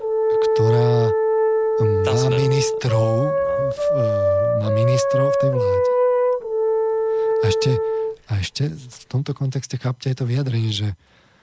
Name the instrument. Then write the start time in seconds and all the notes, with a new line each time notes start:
horn
0.00 A4
2.86 C#5
3.77 D5
4.64 C#5
5.52 B4
6.41 A4